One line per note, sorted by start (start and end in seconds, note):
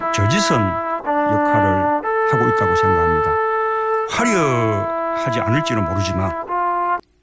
0.00 1.03 E4
1.05 2.03 D4
2.03 4.10 A4
4.14 6.47 E4
6.47 6.99 F4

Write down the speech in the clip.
저지선 역할을 하고 있다고 생각합니다. 화려하지 않을지는 모르지만